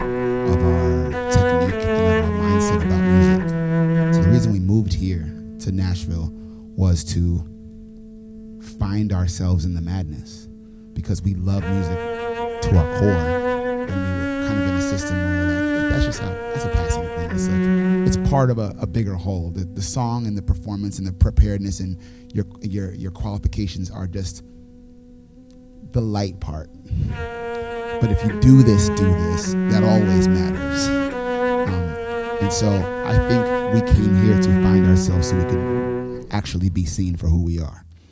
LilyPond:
\new Staff \with { instrumentName = "cello" } { \time 4/4 \tempo 4 = 53 b,4 b8 a8 gis8 fis8 e4 | a1~ | a2~ a16 ais4 b8.~ | b16 cis'4 d'4 ais4 fis8.~ |
fis16 b2.~ b8.~ | b1 | ais4 gis4 fis4 cis'8 b8 | ais4 b4 fis4 b,4 | }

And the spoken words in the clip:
of our technique and of our mindset about music. So the reason we moved here to Nashville was to find ourselves in the madness because we love music to our core and we were kind of in a system where like that's just a, that's a passing thing. It's like it's part of a, a bigger whole. The, the song and the performance and the preparedness and your your your qualifications are just the light part but if you do this, do this, that always matters. Um, and so I think we came here to find ourselves so we could actually be seen for who we are,